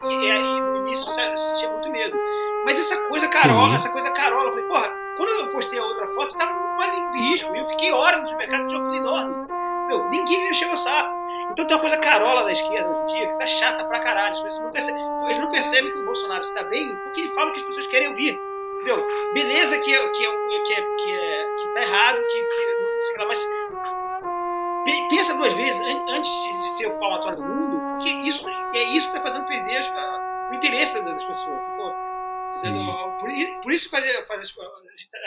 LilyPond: \new Staff \with { instrumentName = "trombone" } { \time 4/4 \tempo 4 = 57 c'4 dis'4 gis'4 f'4 | g'2 f'4 dis'4 | c'4 f'2 dis'4~ | dis'2 d'4 g'4~ |
g'2 gis'2~ | gis'4 ais'4 gis'8 fis'8 f'4~ | f'4. dis'8 cis'4 fis'4~ | fis'1 | }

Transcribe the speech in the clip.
e, e no início tinha muito medo. Mas essa coisa carola, Sim. essa coisa carola, eu falei, porra, quando eu postei a outra foto, tava muito mais em risco. E eu fiquei horas no supermercado, tinha uma fila enorme. Entendeu? Ninguém veio encher meu saco. Então tem uma coisa carola da esquerda hoje em dia que tá chata pra caralho. As pessoas não percebem, eles não percebem que o Bolsonaro está bem porque ele fala o que as pessoas querem ouvir. Entendeu? Beleza que, é, que, é, que, é, que, é, que tá errado, que, que não sei lá, mas pensa duas vezes antes de ser o palmatório do mundo, porque isso é isso que está fazendo perder as, o interesse das pessoas. Sacou? Por, por isso fazer, fazer